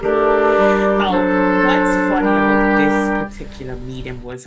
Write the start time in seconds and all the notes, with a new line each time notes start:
0.00 A3 D4 G4 A#4
0.57 G3
1.08 F#3 D4 A4 C5
2.18 G3 G4 A#4